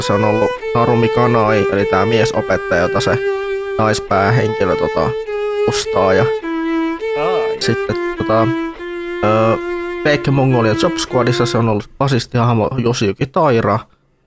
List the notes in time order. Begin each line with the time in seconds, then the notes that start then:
0.00 B4
0.60 A4
1.45 G4
1.78 A4
2.33 G4
4.10 A4
5.25 G#4
5.84 A4
6.42 E4
7.00 A4
7.61 G4
7.89 F4
8.16 E4
8.78 F4
10.49 E4
11.09 F4